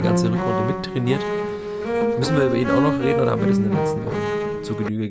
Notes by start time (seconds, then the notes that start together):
0.00 F3
0.37 F#3
1.10 G#3
1.85 A#3
2.25 C4
2.63 C#4
2.99 A#3
3.37 G3
3.73 D#3
4.12 G#3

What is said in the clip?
ganze Rückrunde mittrainiert. Müssen wir über ihn auch noch reden oder haben wir das in den letzten Wochen zu Genüge